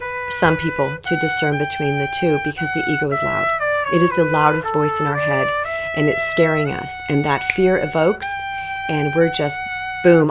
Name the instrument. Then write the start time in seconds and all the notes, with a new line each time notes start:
trumpet
0.00 B4
1.04 F#5
1.52 G5
2.56 F#5
3.10 E5
3.59 D5
3.85 C#5
4.10 B4
4.64 A4
5.14 D5
5.64 E5
6.65 F#5
8.21 G5
9.21 F#5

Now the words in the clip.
some people to discern between the two because the ego is loud. It is the loudest voice in our head and it's scaring us. And that fear evokes, and we're just boom,